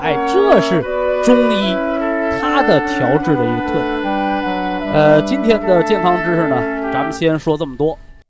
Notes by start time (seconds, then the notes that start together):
0.00 A#3 C#4 C#5 F#5
0.41 E5
0.80 B3 F#4 B4 D5
1.60 C#4 E4 E5
2.00 A4
2.38 D4 F#5
2.82 C#4
3.21 B3 B4
3.63 A3
4.02 G3 G5
4.41 F#3 F#5
4.79 G3 E5
5.61 A3 A4
6.40 C#4
6.82 G4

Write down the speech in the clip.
哎，这是中医。它的调制的一个特点，呃，今天的健康知识呢，咱们先说这么多。